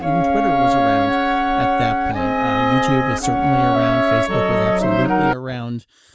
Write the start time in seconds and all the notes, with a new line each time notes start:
0.00 C#4 G#4 C#5 F5
1.06 F#5
2.12 C4 D#5 G#5
3.20 C#4 C#5 F#5
3.73 E5
4.27 F#3 A4 D#5
4.79 D#4 C5 E5
5.07 A#4 F#5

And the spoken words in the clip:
Even Twitter was around at that point. Uh, YouTube was certainly around. Facebook was absolutely around.